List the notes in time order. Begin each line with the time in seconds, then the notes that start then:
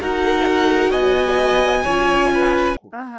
0.00 D#4 F#4 A#4 F#5
0.91 B3 D#5 G#5
1.83 C#4 F4 C#5
2.34 B4